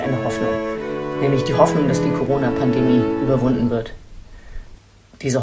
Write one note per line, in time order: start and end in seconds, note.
0.00 0.75 A3
0.00 1.49 A3
0.00 0.78 E4
0.00 0.78 C#5
0.76 1.51 D3
0.76 1.51 F#4
0.76 2.28 B4
1.49 2.27 E3
1.49 2.24 G#3
1.49 1.87 E4
1.87 2.24 D4
2.26 3.77 A2
2.26 3.76 E3
2.26 3.78 C#4
2.26 3.78 A4